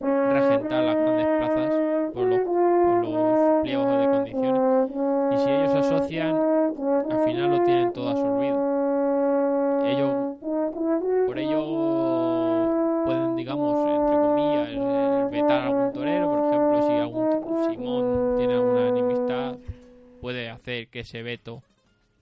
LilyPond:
\new Staff \with { instrumentName = "horn" } { \time 4/4 \tempo 4 = 98 cis'4 dis'2~ dis'8 fis'8 | f'4 dis'4 cis'4 c'4 | cis'2 dis'4 cis'8 dis'8 | f'4 cis'2.~ |
cis'4 dis'8 e'8 fis'8 dis'8 e'4~ | e'2 d'2 | cis'4 d'8 cis'8 d'2 | dis'8 e'8 b2. | }